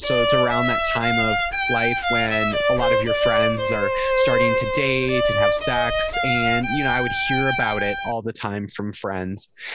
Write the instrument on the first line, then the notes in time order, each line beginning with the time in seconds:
violin
0.03 D5
0.49 E5
1.00 F5
1.51 G5
2.02 F5
2.30 E5
2.53 D5
2.79 C5
3.06 D5
3.57 C5
5.08 D5
5.60 D#5
6.12 F5
6.62 G5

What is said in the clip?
So it's around that time of life when a lot of your friends are starting to date and have sex. And, you know, I would hear about it all the time from friends.